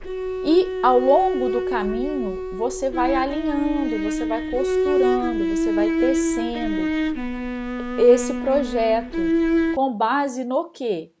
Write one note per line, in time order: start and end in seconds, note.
0.04 2.93 F#4
2.93 3.25 E4
3.29 4.55 D#4
4.55 5.20 F#4
5.21 6.51 E4
6.54 7.15 D#4
7.15 9.10 B3
9.13 9.76 E4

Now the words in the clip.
e ao longo do caminho você vai alinhando, você vai costurando, você vai tecendo esse projeto com base no que?